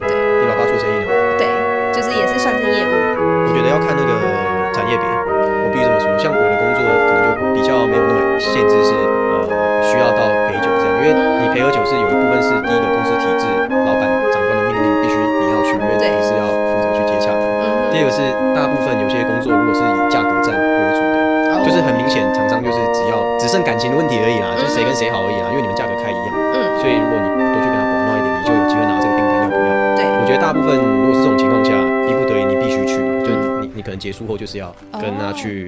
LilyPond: <<
  \new Staff \with { instrumentName = "trumpet" } { \time 4/4 \tempo 4 = 57 e''2 dis''4 cis''4~ | cis''4 dis''4 f''4 dis''4~ | dis''4 gis''4 g''4 f''4 | g''4 gis''4 ais''4 gis''4~ |
gis''2~ gis''8 f''4 g''8~ | g''8 a''4 ais''2~ ais''8~ | ais''2 a''2 | g''4 e''2. | }
  \new Staff \with { instrumentName = "horn" } { \time 4/4 b'4 cis''4. b'4. | ais'2 gis'4 g'4 | gis'8 ais'8 c''4 ais'4 gis'4 | ais'4 c''4 cis''4 c''4~ |
c''2~ c''8 ais'4.~ | ais'8 c''4 d''2~ d''8~ | d''4 dis''2 d''8 c''8 | b'4 g'2. | }
  \new Staff \with { instrumentName = "trombone" } { \time 4/4 gis'4 fis'4. gis'16 a'16 gis'4 | fis'8 f'8 dis'4. d'8 dis'8 cis'8 | c'4 dis'4 cis'8 dis'8 f'8 dis'8 | cis'4 dis'8 gis'4 g'8 dis'4~ |
dis'2~ dis'8 f'4 dis'8~ | dis'4. f'2~ f'8~ | f'4 g'2 fis'4 | d'4 c'2. | }
  \new Staff \with { instrumentName = "tuba" } { \time 4/4 gis4 ais4 b4 e4 | fis4 g4 gis8 ais8 c'8 ais8 | gis2 ais8 c'8 cis'8 c'8 | ais4 c'8 gis8 dis'4 gis4~ |
gis4. c'4 d'4 dis'8~ | dis'8 c'4 ais2~ ais8~ | ais4 dis'8 d'8 c'4 d'4 | g4 c'2. | }
>>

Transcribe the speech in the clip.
对。你老爸做生意的吗？对，就是也是算是业务。我觉得要看那个产业别。我必须这么说，像我的工作可能就比较没有那么限制，是呃需要到陪酒这样，因为你陪喝酒是有一部分是第一个公司体制，老板长官的命令必须你要去，因为你是要负责去接洽的嘛。嗯、第二个是大部分有些工作如果是以价格战为主的，哦、就是很明显厂商就是只要只剩感情的问题而已啦，就是谁跟谁好而已啦，因为你们价格开一样嘛。嗯，所以如果你多去跟他保暖一点，你就有机会拿到这个订单，要不要？对，我觉得大部分如果是这种情况下，逼不得已你必须去嘛，就是你你可能结束后就是要跟他去